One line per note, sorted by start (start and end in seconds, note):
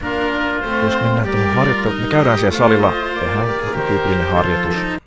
0.00 0.63 A#3
0.00 0.63 D4
0.00 1.26 F4
0.00 0.60 A#4
0.60 1.22 A3
0.60 1.24 C4
0.60 1.23 C5
1.22 2.47 G3
1.22 1.55 G4
1.22 2.51 A#4
1.22 1.87 D5
1.56 1.87 F4
1.87 2.18 D#4
1.87 2.51 D#5
2.22 2.48 G4
2.48 3.11 A3
2.48 3.42 F4
2.48 3.46 C5
2.48 2.79 F5
2.79 3.10 D#5
3.11 3.74 A#3
3.11 3.76 D5
3.44 3.59 G4
3.44 4.35 A#4
3.59 3.74 G#4
3.74 4.38 D#3
3.74 4.36 G4
3.74 4.99 C5
4.35 4.99 F3
4.35 4.70 F4
4.35 4.97 A4
4.74 4.99 D#4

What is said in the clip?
jos mennään tuohon harjoitteluun, me käydään siellä salilla, tehdään joku tyypillinen harjoitus,